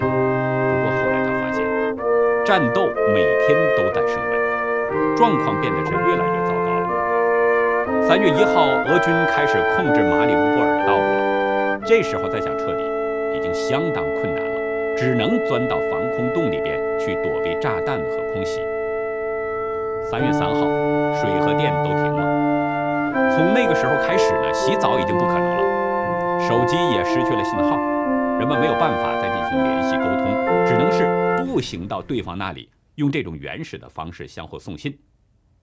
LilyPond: <<
  \new Staff \with { instrumentName = "trumpet" } { \time 4/4 \tempo 4 = 61 c''2 d''4 dis''4 | d''4 c''2 d''4 | dis''8 f''8 g''4 fis''4 g''4 | e''1~ |
e''1~ | e''8 fis''2 f''4 g''8~ | g''8 a''2.~ a''8~ | a''4 g''4. f''4. | }
  \new Staff \with { instrumentName = "horn" } { \time 4/4 g'4. a'8 ais'4 c''4 | ais'2 a'4 ais'4 | a'4 ais'8 a'4. b'4 | a'1~ |
a'1~ | a'2.~ a'8 c''8~ | c''1 | d''2 c''2 | }
  \new Staff \with { instrumentName = "trombone" } { \time 4/4 dis'2 f'2~ | f'4 g'4 f'2 | dis'4 e'4 d'2 | cis'1~ |
cis'1~ | cis'8 d'2. e'8~ | e'4. f'2~ f'8~ | f'2 e'4 a'4 | }
  \new Staff \with { instrumentName = "tuba" } { \time 4/4 c4 c'4 ais4 a4 | ais4 dis4 f4 ais4 | c'4 cis'4 d'4 g4 | a1~ |
a1~ | a8 d2 d'4 c'8 | ais8 a8 g8 f8 g8 f8 f'8 e'8 | d'8 c'8 ais4 c'4 f4 | }
>>